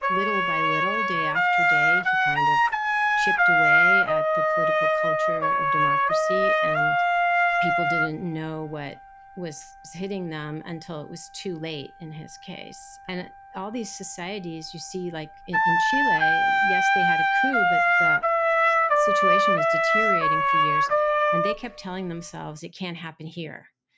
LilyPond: \new Staff \with { instrumentName = "trumpet" } { \time 4/4 \tempo 4 = 89 cis''2 f''4 fis''8 ais''8 | gis''4 f''4 dis''2 | cis''4 dis''4 f''2 | g''1~ |
g''1~ | g''2. a''4 | g''2 f''4 e''4 | d''4 e''4 cis''4 d''4 | }